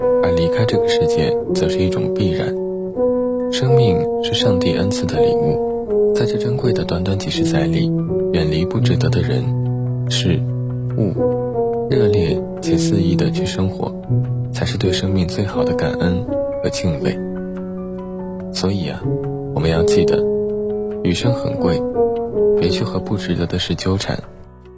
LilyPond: \new Staff \with { instrumentName = "tuba" } { \time 4/4 \tempo 4 = 82 b4 ais4 fis2 | b4 ais4 b4 ais4 | gis4 fis4 e4 fis4 | b,2.~ b,16 b8 ais16~ |
ais16 gis8 fis8 e4 fis4 b,8.~ | b,16 fis4 b4 cis'4 fis8.~ | fis2 cis4 gis4~ | gis4 cis'8 b8 ais8 gis8 fis4 | }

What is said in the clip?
而离开这个世界则是一种必然。生命是上帝恩赐的礼物，在这珍贵的短短几十载里，远离不值得的人、事。物，热烈且肆意的去生活，才是对生命最好的感恩和敬畏。所以啊，我们要记得，余生很贵，别去和不值得的事纠缠，